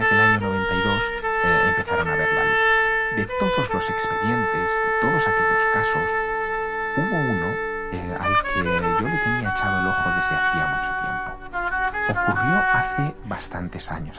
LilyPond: \new Staff \with { instrumentName = "oboe" } { \time 4/4 \tempo 4 = 146 a'4 ais'2 a'4~ | a'8 ais'8 a'2. | b'4 a'2.~ | a'1~ |
a'1 | d''8 cis''8 b'8 a'8 gis'4 fis'4~ | fis'1 | f'8 fis'8 gis'8 f'8 fis'2 | }